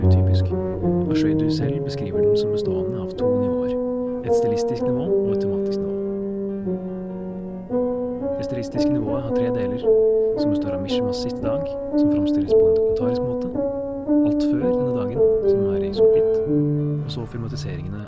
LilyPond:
\new Staff \with { instrumentName = "tuba" } { \time 4/4 \tempo 4 = 113 fis,4 fis8 f8 dis4 cis4 | gis4 fis4 b2 | ais4 b8 g2~ g8~ | g8 fis2 b4 cis'8~ |
cis'8 d'8 cis'8 b4 a4 d'8 | cis'8 b4 cis'4 d'4 a8~ | a8 b4 cis'4 d'4 b8~ | b8 a8 g4 a4 d4 | }